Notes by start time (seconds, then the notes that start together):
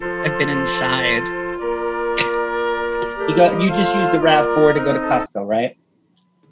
0.00 F3 F4 A4 C5
1.58 A#3 A#4 D5
3.15 A3 G4
3.42 G3 D#5
3.66 A3 F4 C5 F5
4.20 A#3 A#4 D5
4.72 C4 D#4 D#5
5.01 A4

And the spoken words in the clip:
I've been inside. You go. You just use the Rav Four to go to Costco, right?